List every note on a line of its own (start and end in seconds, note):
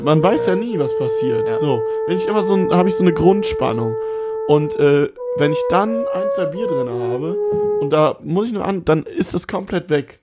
0.00 0.67 A#4
0.67 5.16 A4
5.17 5.83 B4
5.83 6.52 C#5
6.54 6.88 B4
6.88 7.21 F#4
7.21 7.90 G#4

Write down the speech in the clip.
man weiß ja. nie, was passiert. Ja. So, wenn ich immer so, ein- habe ich so eine Grundspannung. Und äh, wenn ich dann ein, zwei Bier drin habe und da muss ich nur an, dann ist das komplett weg.